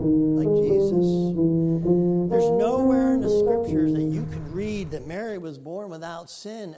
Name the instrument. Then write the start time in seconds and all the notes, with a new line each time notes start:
tuba
0.00 D#3
0.43 G#3
0.68 G3
0.91 F3
1.35 E3
1.84 F3
2.30 A#3
2.76 C4
3.23 G#3
3.46 A#3
3.68 D#3